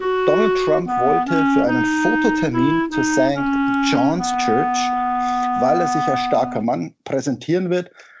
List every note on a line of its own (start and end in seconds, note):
0.00 0.83 F#4
0.84 1.25 B3
1.25 1.66 C#4
1.66 2.49 D#4
2.50 2.88 E4
2.88 3.30 D#4
3.32 4.15 C#4
4.16 6.64 B3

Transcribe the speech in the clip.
Donald Trump wollte für einen Fototermin zur St. John's Church, weil er sich als starker Mann präsentieren wird,